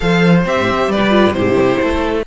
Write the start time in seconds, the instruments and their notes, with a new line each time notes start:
0.00 cello F3, viola A4, violin C5 F5
0.45 cello C4, viola G4, violin E5
0.88 cello G3, violin B4 D5
1.09 viola F4
1.32 cello C3, viola E4, violin G4 C5
1.81 cello A3, violin A4